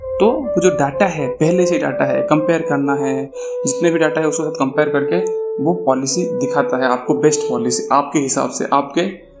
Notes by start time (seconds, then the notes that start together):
0.00 C5
0.43 D5
0.91 C5
1.15 B4
1.39 C5
1.89 D5
2.33 C5
2.59 B4
2.81 A4
3.32 B4
4.71 A4
6.09 B4
7.03 A4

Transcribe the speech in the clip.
तो वो जो डाटा है, पहले से डाटा है कंपेयर करना है, जितने भी डाटा है उसके साथ कंपेयर करके वो पॉलिसी दिखाता है, आपको बेस्ट पॉलिसी आपके हिसाब से, आपके